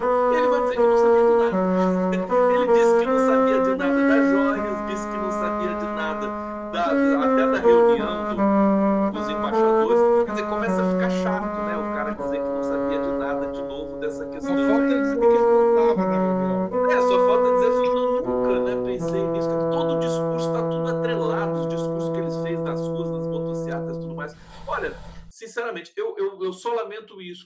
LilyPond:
\new Staff \with { instrumentName = "bassoon" } { \time 4/4 \tempo 4 = 79 b4 ais4 fis4 b8 ais8 | c'4 cis'4 gis2~ | gis4 cis'8 c'8 ais8 gis8 g4 | gis8 a8 ais8 gis8 fis4 gis4 |
cis2. cis'4 | ais4 fis4 b2 | b,4 e2.~ | e1 | }